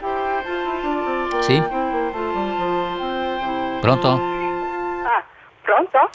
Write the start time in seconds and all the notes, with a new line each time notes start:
0.00 E4 G4 C5 G5
0.43 F4 A5
0.64 E4
0.82 D4
0.89 D5
1.05 C4
1.30 A#3 G5
1.69 C4 E4 C5
1.91 A#3
2.12 A3 F4 A5
2.34 G3
2.57 F3
2.98 C4 G5
3.39 C3 E4
3.81 F3 F4 A5
4.67 F4